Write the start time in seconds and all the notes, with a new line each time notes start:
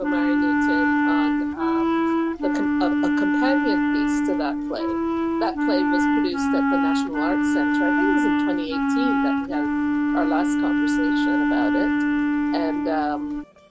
0.00 D4
1.55 E4
2.39 D4
4.75 E4
5.53 D4
6.29 C#4
7.11 D4
8.67 C#4
9.48 D4